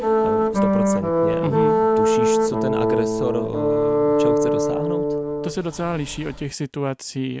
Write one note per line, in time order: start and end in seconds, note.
0.00 0.50 A3
0.53 1.00 G3
1.00 1.50 E3
1.50 2.50 A3
2.50 3.50 A2
3.51 5.51 D3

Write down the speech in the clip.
eh, stoprocentně. Eh, Mhm. Tušíš, co ten agresor, eh, čeho chce dosáhnout? To se docela liší od těch situací.